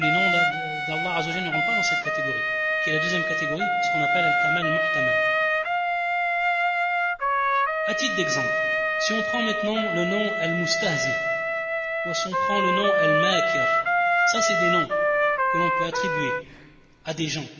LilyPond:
\new Staff \with { instrumentName = "trumpet" } { \time 4/4 \tempo 4 = 117 f''4 fis''2 f''4 | dis''2. f''4~ | f''4 dis''2 f''4~ | f''2 cis''4 dis''4~ |
dis''2. e''4~ | e''1 | c''4 d''4 e''4 f''4 | e''4 d''4 c''4 b'4 | }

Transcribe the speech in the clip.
les noms d'Allah Azzawajal ne rentrent pas dans cette catégorie, qui est la deuxième catégorie, ce qu'on appelle Al-Kamal Muhtamal. À titre d'exemple, si on prend maintenant le nom Al-Mustahzi, ou si on prend le nom Al-Makir, ça c'est des noms que l'on peut attribuer à des gens,